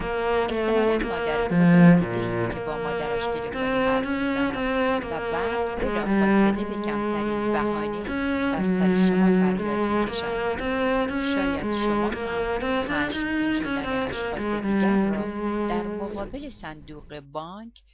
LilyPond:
\new Staff \with { instrumentName = "cello" } { \time 4/4 \tempo 4 = 119 ais4 a4 ais4 f4 | ais,4 ais2 c'4 | cis'4 c'4 ais4. gis8 | g4 gis2. |
cis'4 fis2 gis4 | ais4 c'4 cis'4 gis4 | ais4 c'8 d'8 dis'4 cis'8 c'8 | ais8 gis8 g4 gis2 | }